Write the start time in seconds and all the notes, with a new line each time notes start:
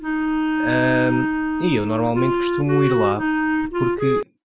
0.00 D#4
2.13 F4
2.65 F#4
3.15 D#4
3.71 F4
3.97 G#4